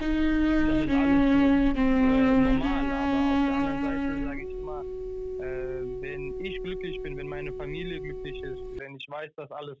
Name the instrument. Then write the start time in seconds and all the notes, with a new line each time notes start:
viola
0.00 D#4
0.87 C#4
1.75 C4
2.61 C#4
4.37 F#4